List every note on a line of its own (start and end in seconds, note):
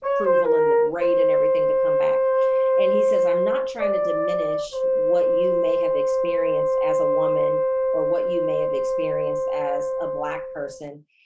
0.02 0.25 C#5
0.25 0.45 C5
0.45 0.92 A#4
0.98 3.78 C5
3.78 4.71 D5
4.71 10.86 C5